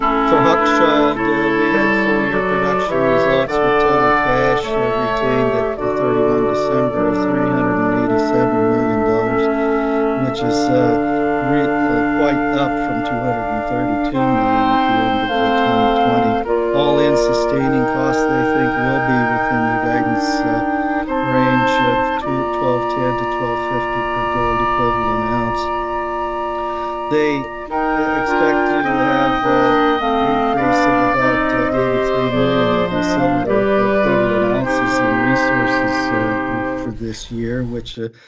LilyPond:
<<
  \new Staff \with { instrumentName = "flute" } { \time 4/4 \tempo 4 = 52 a'8 b'8 cis''4 d''8 e''8 fis''4 | e''4 d''2 e''4~ | e''4 f''2.~ | f''16 g''4 f''4 d''4 g''8.~ |
g''2~ g''16 a''4 ais''8.~ | ais''1 | g''2 f''4 dis''4 | d''8 dis''16 f''16 d''4 c''2 | }
  \new Staff \with { instrumentName = "oboe" } { \time 4/4 e'4 a'4. cis''8 d''4 | cis''4 a'2.~ | a'1~ | a'16 c''2 ais'4.~ ais'16~ |
ais'2~ ais'16 c''4 d''8.~ | d''1 | ais'4 dis''4. d''4 c''8~ | c''4 b'4 g'2 | }
  \new Staff \with { instrumentName = "clarinet" } { \time 4/4 cis'8 d'8 e'4 fis'8 g'8 a'4~ | a'8 g'8 fis'4 d'2 | cis'4 d'2.~ | d'16 dis'4 c'4 f'4 dis'8.~ |
dis'2.~ dis'16 f'8.~ | f'1 | dis'8 f'8 dis'8 d'8 c'8 d'8 dis'8 g'8 | gis'8 d'8 g'8 f'8 dis'2 | }
  \new Staff \with { instrumentName = "bassoon" } { \time 4/4 a4. g8 fis8 e8 d4 | a4 d4 fis4 a4~ | a4 d2~ d16 d'8.~ | d'16 c'4 a4 ais4 dis8.~ |
dis16 dis'4 d'4 c'4 ais8.~ | ais1 | dis'8 d'8 c'8 ais8 a8 b8 c'4 | f4 g4 c2 | }
>>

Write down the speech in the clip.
For Hochschild, uh, we had full year production results with total cash uh, retained at the 31 December of 387 million dollars, which is uh, re- uh, quite up from 232 million at the end of 2020. Uh, All-in sustaining costs they think will be within the guidance uh, range of 1210 to 1250 per gold equivalent ounce. They expect to have increase of about uh, 83 million uh, silver equivalent ounces in resources uh, for this year, which